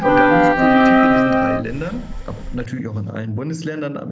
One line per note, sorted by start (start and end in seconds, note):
0.00 0.55 B3
0.00 0.57 D4
0.00 1.65 G4
0.00 0.27 G5
0.28 0.56 F5
0.55 1.64 C4
0.55 1.66 C4
0.55 1.65 D#5